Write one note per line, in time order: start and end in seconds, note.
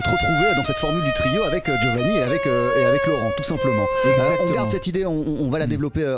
0.00 0.65 F5
0.65 1.61 D#5
1.64 1.96 F5
1.97 2.26 D#5
2.26 3.55 C#5
3.56 4.85 C5